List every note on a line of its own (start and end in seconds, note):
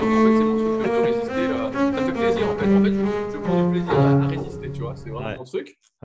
0.00 0.84 A3
0.84 1.28 A#3
1.28 1.72 C4
1.73 1.92 C#4
1.92 2.14 C4
2.15 2.36 A#3
2.38 2.60 G#3
2.61 3.04 G3
3.04 3.45 G#3
3.45 3.89 F3
3.93 4.37 C#3